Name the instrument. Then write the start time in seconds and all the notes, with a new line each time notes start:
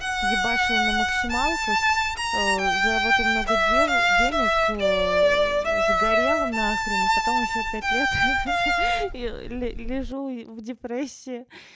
violin
0.00 F#5
1.29 A5
2.16 A#5
2.58 G5
3.47 E5
3.87 F5
4.31 E5
4.79 D5
5.64 E5
6.51 A5
7.81 G5
8.46 F5